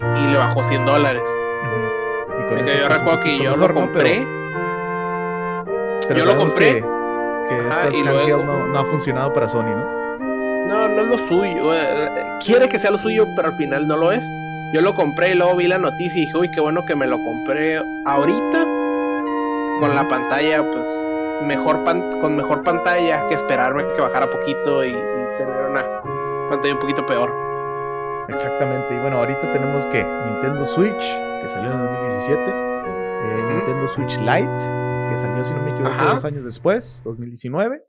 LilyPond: <<
  \new Staff \with { instrumentName = "trumpet" } { \time 4/4 \tempo 4 = 53 ais'8 c''8 d''4 dis''8 f''8 c''4~ | c''4 dis''4 d''4 c''4 | ais'4 dis''4 f''4 g''4~ | g''1 |
gis''4 ais''8 gis''8 fis''2 | f''4 dis''2 cis''4~ | cis''4 f''2 fis''4 | dis''4 cis''4 b'2 | }
  \new Staff \with { instrumentName = "horn" } { \time 4/4 f'4 ais'2. | a'4 g'4 f'8 ais'4 a'8 | ais'4 g'4 ais'2~ | ais'1 |
b'4 ais'2 gis'4 | cis''4.~ cis''16 ais'16 c''4 gis'4~ | gis'4 cis''2. | b'4 ais'4 fis'2 | }
  \new Staff \with { instrumentName = "trombone" } { \time 4/4 d'8 dis'8 f'4 g'2 | f'4 ais8 c'8 d'8. dis'16 f'8 c'8 | d'4 dis'4 d'4 dis'4~ | dis'1 |
f'2 dis'2 | f'4 ais'4 gis'8 fis'8 f'4~ | f'4 gis'2 fis'4~ | fis'4. e'8 d'2 | }
  \new Staff \with { instrumentName = "tuba" } { \time 4/4 ais,4 ais8 a8 g8 f8 dis4 | f4 g8 a8 ais4 f'8 f8 | ais4 c'4 ais8 gis8 g8 f8 | dis2. dis'4 |
d'2 dis'4 c'4 | ais8 gis8 fis4 gis4 cis4~ | cis4 cis'4 b4 ais4 | b4 fis4 b,2 | }
>>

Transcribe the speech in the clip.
y le bajó 100 dólares. Y con eso yo recuerdo que yo lo compré. Pero, yo lo compré. Que, que no, no ha funcionado para Sony, ¿no? No, no es lo suyo. Eh, eh, quiere que sea lo suyo, pero al final no lo es. Yo lo compré y luego vi la noticia y dije, uy, qué bueno que me lo compré ahorita. Con la pantalla, pues, mejor con mejor pantalla que esperarme que bajara poquito y, y tener una pantalla un poquito peor. Exactamente. Y bueno, ahorita tenemos que Nintendo Switch, que salió en 2017. Eh, Nintendo Switch Lite, que salió, si no me equivoco, dos años después, 2019.